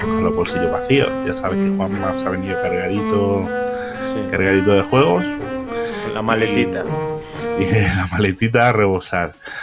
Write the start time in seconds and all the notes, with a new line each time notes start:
0.00 A3
0.48 B3
0.98 C4
1.47 G3
1.97 C4
2.47 B3
2.96 A3
3.44 B3
3.94 C4
4.41 D4
4.90 D#4
5.16 D4
5.43 C4
5.66 A#3
5.91 G#3
6.38 A#3
6.88 D#3
7.39 A#3